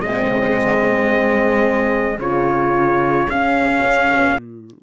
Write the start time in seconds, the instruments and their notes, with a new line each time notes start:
0.00 cello G#3, horn C4, flute G#4, trumpet D#5
2.18 cello C#3, horn F4, trumpet C#5
3.29 cello C#4, horn C#4, trumpet F5